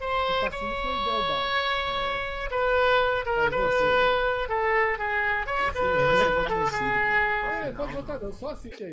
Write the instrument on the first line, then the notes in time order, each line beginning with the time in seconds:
oboe
0.00 C5
0.51 C#5
2.51 B4
3.25 A#4
3.51 B4
4.49 A4
4.98 G#4
5.46 C#5
5.74 B4
6.49 A4
6.71 G#4